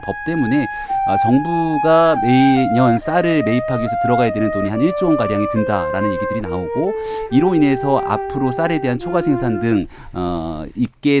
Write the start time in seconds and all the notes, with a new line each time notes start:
0.00 G#5
0.87 G5
1.30 G#5
2.15 G5
2.56 F5
3.01 D#5
3.86 F5
4.26 D#5
4.72 D5
5.55 C5
6.44 A#4
6.86 A4
7.29 G4
8.98 F4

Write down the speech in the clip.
법 때문에 어, 정부가 매년 쌀을 매입하기 위해서 들어가야 되는 돈이 한 1조 원 가량이 든다라는 얘기들이 나오고 이로 인해서 앞으로 쌀에 대한 초과 생산 등 어, 있게